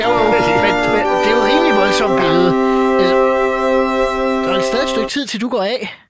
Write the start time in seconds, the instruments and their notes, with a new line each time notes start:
0.00 bassoon A#2, trombone D4, violin A#4 F5
0.80 violin G#4
1.02 bassoon B3, violin G4 G5
2.05 bassoon C4, trombone C4, violin E5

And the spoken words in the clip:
Jo, jo, men, men det er jo et rimelig voldsomt Ja. billede. Altså, der er stadig et stykke tid, til du går af.